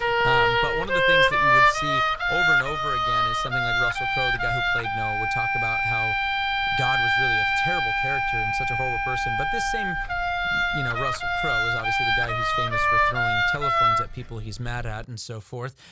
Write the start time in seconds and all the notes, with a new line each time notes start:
0.00 A#4
0.88 C5
1.30 D5
1.73 D#5
2.19 F5
2.64 D#5
3.50 F5
3.94 G5
4.39 F5
4.83 G5
10.08 F5
10.94 D#5
11.20 F5
11.83 G5
12.27 D#5
12.70 D5
13.14 F5
13.60 E5